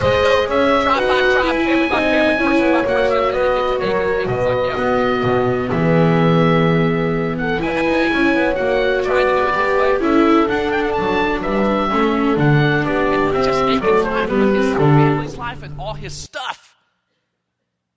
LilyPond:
<<
  \new Staff \with { instrumentName = "oboe" } { \time 4/4 \tempo 4 = 126 dis''4 e''4 fis''4 gis''4~ | gis''2 fis''8 e''8 dis''4 | cis''4 dis''2. | e''2.~ e''8 fis''8 |
gis''2 fis''4 d''4~ | d''4 e''4 fis''8 g''16 fis''16 a''4 | e''2 fis''4 d''4 | e''4 d''8 c''8 b'4 a'4 | }
  \new Staff \with { instrumentName = "horn" } { \time 4/4 c''4 cis''4 b'4. cis''8 | dis''4 cis''2 b'4 | ais'4 b'4 fis'2 | gis'2.~ gis'8 a'8 |
b'4 cis''2 b'4~ | b'4 a'2. | b'4 a'2 g'4~ | g'4 a'4 g'2 | }
  \new Staff \with { instrumentName = "viola" } { \time 4/4 gis'2 fis'4 e'4 | dis'4 e'4 fis'2~ | fis'2 b2~ | b1 |
e'2 fis'2 | g'4 e'4 d'2~ | d'4 cis'4 d'2 | c'4 a4 b8 c'8 d'4 | }
  \new Staff \with { instrumentName = "double bass" } { \time 4/4 gis4 cis'4 dis'4 e'4 | c'4 cis'8 b8 ais4 b4 | fis4 b,4 b4 b,4 | e1 |
e'8 dis'8 cis'8 b8 ais4 b4~ | b4 cis'4 d'4 fis4 | g4 a4 d4 b4 | c'4 fis4 g4 d4 | }
>>